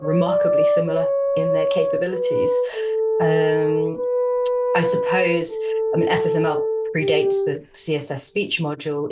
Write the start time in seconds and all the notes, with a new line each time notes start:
0.00 C#5
0.26 D5
0.85 C#5
2.09 B4
2.72 A4
3.94 B4
5.48 A4
6.98 G4